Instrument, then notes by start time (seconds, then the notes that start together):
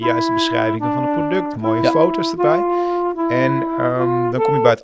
saxophone
0.00 E4
0.78 D4
1.60 E4
2.35 F4
3.14 E4
3.94 F4
4.36 A4